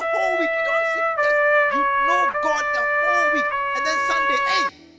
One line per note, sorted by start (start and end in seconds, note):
0.00 1.17 E5
1.17 1.71 D5
1.71 2.29 C#5
2.33 3.50 D5
3.50 4.68 C#5